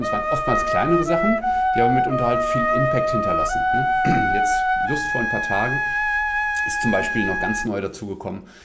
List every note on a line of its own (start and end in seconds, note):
0.00 1.05 D#5
1.05 1.40 E5
1.40 2.09 F#5
2.09 3.48 D#5
3.48 4.86 F#5
4.86 7.66 G#5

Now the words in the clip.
Es waren oftmals kleinere Sachen, die aber mitunter halt viel Impact hinterlassen. Ne? Jetzt, just vor ein paar Tagen, ist zum Beispiel noch ganz neu dazugekommen,